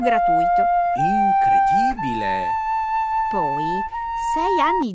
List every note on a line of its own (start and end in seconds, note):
0.00 0.95 F5
0.95 1.92 G5
1.96 3.89 A5
3.91 4.83 A#5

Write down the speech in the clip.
gratuito. Incredibile! Poi, sei anni